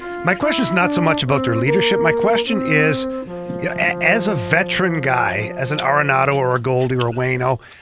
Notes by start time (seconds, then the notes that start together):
0.00 F4
0.40 E4
0.80 D4
1.26 C4
1.65 A#3
2.45 C4
3.25 F3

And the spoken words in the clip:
my question is not so much about their leadership. My question is, you know, as a veteran guy, as an Arenado or a Goldy or a Waino,